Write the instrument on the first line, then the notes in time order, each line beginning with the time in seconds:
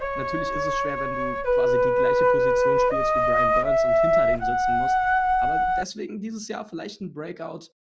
flute
0.00 C#5
1.44 B4
2.90 D#5
3.64 E5
4.39 F#5